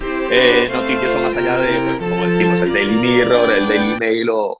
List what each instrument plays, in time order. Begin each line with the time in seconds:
0.00 cello C4, viola E4, violin G4 C5
0.33 cello B3, viola D4
0.66 cello A3, viola C4, violin C5 F5
1.02 viola F4
1.32 cello C3, violin A#4 G5
1.67 viola E4
1.98 cello F3, viola F4, violin A4 A5
2.65 cello A#3, violin D5 A#5
3.31 cello B3, viola D4, violin G5